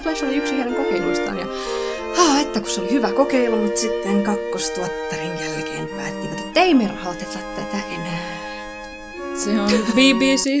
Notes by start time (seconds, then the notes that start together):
0.00 D#4 G4 A#4 G5
0.18 D4
0.35 F4
0.68 D#4 F4 A4 F5
0.99 D4 A#4
1.30 C4 G4 C5 D#5
1.64 A#3
1.96 A3 F4
2.62 A#3 A#4 D5
4.55 D#4 G5
5.87 G3 A#5
6.52 G#3 C5 G#5
9.13 C#4 F4 C#5
9.79 F#3 F#4 A#5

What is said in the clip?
Flash oli yksi heidän kokeiluistaan, ja ah, että kun se oli hyvä kokeilu, mutta sitten kakkostuottarin jälkeen päättivät, että ei me rahoiteta tätä enää. Se on BBC